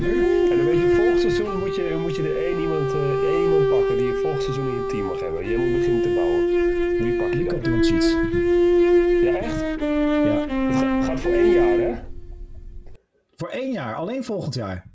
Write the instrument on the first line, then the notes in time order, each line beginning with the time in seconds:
viola
0.00 F4
1.46 G4
5.44 F4
7.62 E4
8.32 F4
9.41 D#4
9.80 D4
10.48 C4
11.22 F4